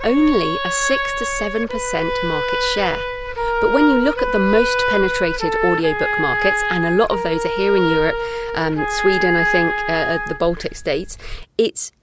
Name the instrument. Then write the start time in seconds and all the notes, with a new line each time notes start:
oboe
0.00 C#5
1.69 B4
3.36 A#4
4.16 B4
5.39 A4
5.83 G#4
7.10 A#4
8.76 G#4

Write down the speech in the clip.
only a 6 to 7% market share. But when you look at the most penetrated audiobook markets, and a lot of those are here in Europe, um, Sweden, I think, uh, the Baltic states, it's